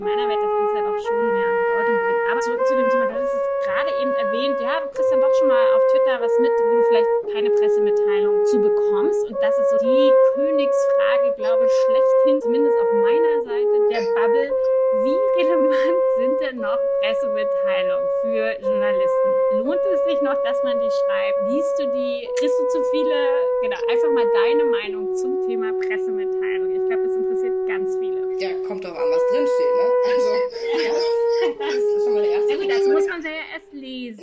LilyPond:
\new Staff \with { instrumentName = "horn" } { \time 4/4 \tempo 4 = 58 gis'4 ais'4. c''8 cis''4~ | cis''8. c''4~ c''16 ais'4 gis'4~ | gis'4 cis''8 c''8 cis''4 c''4 | ais'4 gis'8 ais'8 c''2 |
cis''2 c''4 cis''4~ | cis''4. b'4. ais'4 | fis'1 | b'4. ais'4 gis'4 g'8 | }